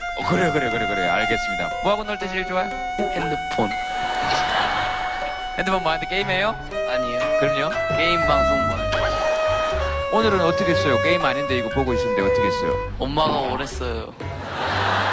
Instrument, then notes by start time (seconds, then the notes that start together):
violin
0.00 F5
2.03 F#5
6.71 D#5
7.74 E5
8.76 D#5
9.79 C#5
11.87 B4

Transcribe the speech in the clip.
어, 그래요, 그래요, 그래요, 그래요. 알겠습니다. 뭐하고 놀 때 제일 좋아요? 핸드폰. 핸드폰 뭐하는데 게임해요? 아니에요. 그럼요? 게임 방송 봐요. 오늘은 어떻게 했어요? 게임 아닌데 이거 보고 있었는데 어떻게 했어요? 엄마가 오랬어요.